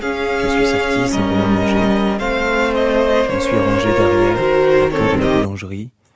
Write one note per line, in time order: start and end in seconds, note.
0.00 1.10 C#4
0.00 2.19 C#4
0.00 1.09 G#4
0.00 1.10 F5
1.11 2.19 G3
1.11 2.19 A#4
1.11 2.19 D#5
2.19 3.24 A3
2.19 3.28 C4
2.19 3.82 C5
2.19 2.73 F5
2.74 3.28 D#5
3.24 4.33 A#3
3.24 3.84 C#4
3.24 4.35 C#5
3.82 4.38 F4
3.82 4.91 A#4
4.35 5.45 D#3
4.35 4.91 F#4
4.35 4.89 C5
4.90 5.45 C4
4.90 5.18 A4
4.90 5.17 C#5
5.21 5.45 G4
5.21 5.45 D#5